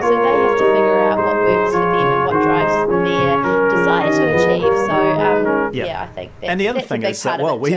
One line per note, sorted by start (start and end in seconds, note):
0.00 0.29 A#3
0.00 0.57 F4
0.00 1.15 A#4
0.00 1.15 C#5
0.29 0.58 G#3
0.57 1.16 G3
0.57 1.72 D#4
1.16 1.45 G#3
1.16 3.45 G#4
1.16 1.71 C5
1.48 1.72 F#3
1.71 2.00 F3
1.71 2.29 F4
1.71 2.28 C#5
2.00 2.28 C#3
2.30 2.59 D#3
2.30 2.58 F#4
2.30 2.87 C5
2.58 2.88 G#3
2.58 2.87 D#4
2.88 3.17 F3
2.88 4.30 C#4
2.88 3.43 C#5
3.18 3.44 C#3
3.43 3.72 F#3
3.43 4.00 A#4
3.43 3.73 A#4
3.72 4.00 F3
3.72 4.02 G#4
4.00 4.29 D#3
4.00 4.29 G4
4.00 4.57 D#5
4.29 4.61 F3
4.29 4.58 B3
4.29 4.57 G#4
4.59 4.88 G3
4.59 4.88 A#3
4.59 4.88 A#4
4.59 5.18 C#5
4.88 5.15 D#3
4.88 5.43 D#4
4.88 5.12 G4
5.12 5.72 G#3
5.12 5.70 D#4
5.18 5.45 B4
5.43 5.72 C#4
5.43 5.73 A#4